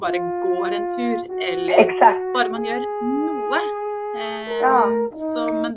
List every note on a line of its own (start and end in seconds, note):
0.02 1.28 F4
1.28 2.54 F#4
2.54 4.45 G#4
4.47 5.11 A#4
5.11 5.71 D#4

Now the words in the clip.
bara går en tur. Eller Exakt. bara man gör något. Eh, ja. så, men